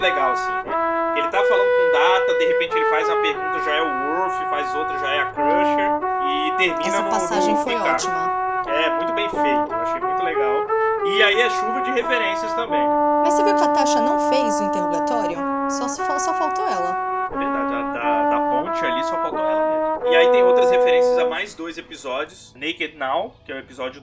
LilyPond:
\new Staff \with { instrumentName = "trombone" } { \time 4/4 \tempo 4 = 90 fis'4 e'4 b'2 | a'8 gis'8 fis'2. | d'4 fis'4 e'4 d'8 e'8 | fis'4 e'4 d'8 e'8 fis'8 gis'8 |
a'8 g'8 fis'4 e'4 d'4~ | d'2. cis'4 | fis'2 cis'4 d'4 | e'4 dis'4 b2 | }